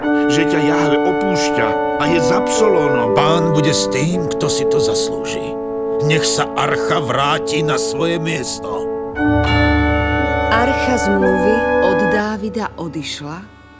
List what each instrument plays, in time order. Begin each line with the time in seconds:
0.00 tuba D4, trombone D4, horn A4, trumpet F#5
1.53 tuba C#4
2.04 tuba B3, horn B4
2.54 tuba A3
3.04 tuba G3, trumpet E5
4.07 tuba A3, trombone C#4, horn A4
9.15 tuba D4, trombone D4, trumpet F#5
10.19 tuba C#4
11.18 tuba B3, horn B4, trumpet G#5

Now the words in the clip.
Že ťa Jahve opúšťa a je s Absolónom. Pán bude s tým, kto si to zaslúži. Nech sa archa vráti na svoje miesto. Archa zmluvy od Dávida odišla,